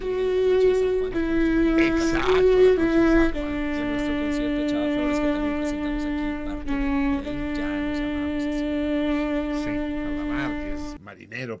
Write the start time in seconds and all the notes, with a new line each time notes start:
0.00 F#4
1.13 E4
2.23 F#4
2.77 E4
3.33 D4
6.66 C#4
7.23 D4